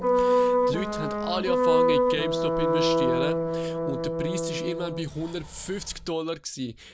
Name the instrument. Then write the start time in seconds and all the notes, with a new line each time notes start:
bassoon
0.00 B3
0.72 G#3
1.44 B3
2.15 E3